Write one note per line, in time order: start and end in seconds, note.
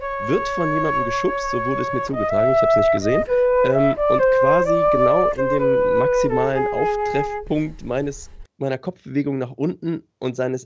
0.00 2.09 C#5
2.12 2.29 D#5
2.29 2.99 E5
3.01 3.24 D#5
3.27 3.72 B4
3.72 3.95 E5
3.96 4.18 D5
4.18 4.64 C5
4.64 5.34 D5
5.36 5.59 C5
5.59 6.28 B4
6.28 6.51 A4
6.52 7.45 G#4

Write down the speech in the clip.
wird von jemandem geschubst, so wurde es mir zugetragen, ich habe es nicht gesehen, ähm, und quasi genau in dem maximalen Auftreffpunkt meines meiner Kopfbewegung nach unten und seines